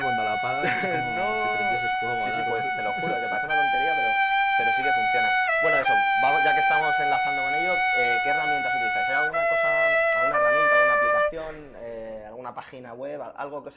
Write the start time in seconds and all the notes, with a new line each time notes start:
0.00 F#5
3.49 G5
4.82 F#5
5.48 E5
5.84 G5
6.82 F#5
9.32 E5
10.32 D5